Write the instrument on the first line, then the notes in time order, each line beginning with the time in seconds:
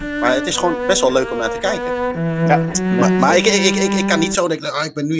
cello
0.00 D4
0.52 B3
1.10 A#3
1.62 B3
2.14 E3
2.73 F#3
3.27 G3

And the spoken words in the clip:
Maar het is gewoon best wel leuk om naar te kijken. Ja, maar, maar ik, ik, ik, ik kan niet zo denken, oh, ik ben nu